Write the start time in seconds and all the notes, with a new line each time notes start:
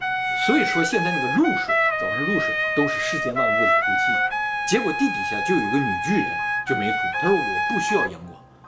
0.00 F#5
0.91 G#5
1.43 F#5
1.68 E5
1.91 D#5
3.34 E5
3.82 F#5
4.30 G#5
6.66 F#5
7.13 G#5